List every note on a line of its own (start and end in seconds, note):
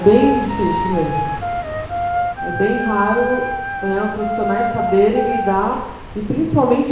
0.00 0.47 G#5
0.48 0.92 A#5
0.92 1.38 G#5
1.40 1.62 F5
1.62 1.86 D#5
1.88 2.35 F5
2.36 4.17 G5
4.17 5.10 F5
5.13 5.60 G5